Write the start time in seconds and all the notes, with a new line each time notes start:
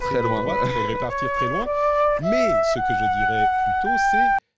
0.00 B4
1.09 C#5
1.65 D5
2.22 E5
2.75 F#5
3.84 G5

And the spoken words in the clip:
très loin. Il faudrait partir très loin. Mais ce que je dirais plutôt, c'est